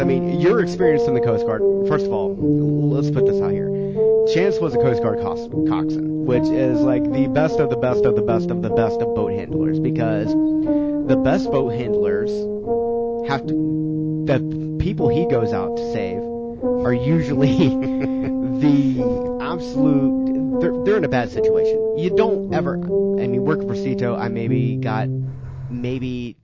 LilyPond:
\new Staff \with { instrumentName = "tuba" } { \time 4/4 \tempo 4 = 76 f4 ais4 g4 d4 | g4 a4 ais4 dis4 | dis'8 d'8 c'8 ais8 gis8 f8 ais4 | dis4 dis'8 d'8 c'8 ais8 gis4 |
ais4 dis2 ais4~ | ais4 b4 c'2 | b4 c'4 b4 a4 | g8 f8 g2 c4 | }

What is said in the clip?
I mean, your experience in the Coast Guard. First of all, let's put this out here. Chance was a Coast Guard coxswain, which is like the best of the best of the best of the best of boat handlers because the best boat handlers have to, the people he goes out to save are usually the absolute, they're, they're in a bad situation. You don't ever, I mean, working for Sea Tow, I maybe got maybe